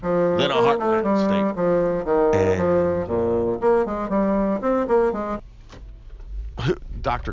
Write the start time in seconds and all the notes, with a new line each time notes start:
0.02 F3
0.52 A#3
0.79 A3
1.02 G3
1.55 F3
2.05 D#3
2.56 F3
3.06 A#2
3.60 A#3
3.85 G#3
4.09 G3
4.61 C4
4.87 A#3
5.12 G#3